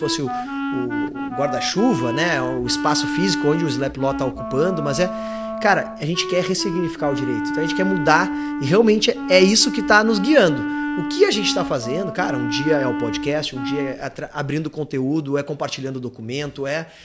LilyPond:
\new Staff \with { instrumentName = "clarinet" } { \time 4/4 \tempo 4 = 138 e'8 b8 cis'4 d'8 cis'8 b4 | e'2 d'2~ | d'4 cis'4 a2~ | a2 fis'4 e'4 |
d'1~ | d'4 cis'4 d'4 cis'4 | d'2 cis'4 a4 | d'2. cis'4 | }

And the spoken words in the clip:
fosse o, o guarda-chuva, né? O espaço físico onde o Slap Law está ocupando, mas é Cara, a gente quer ressignificar o direito, então a gente quer mudar e realmente é isso que está nos guiando. O que a gente está fazendo, cara, um dia é o podcast, um dia é abrindo conteúdo, é compartilhando documento, é,